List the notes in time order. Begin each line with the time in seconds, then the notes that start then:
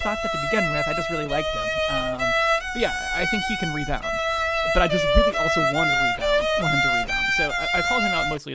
0.00 E5
1.28 D#5
2.19 E5
2.60 F#5
4.02 E5
4.89 D5
5.33 E5
5.73 F5
6.20 D5
6.41 D#5
6.62 F5
7.08 G5
7.49 F5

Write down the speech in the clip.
thought that to begin with. I just really liked him. Um, but yeah, I think he can rebound. But I just really also want to rebound, want him to rebound. So I, I called him out mostly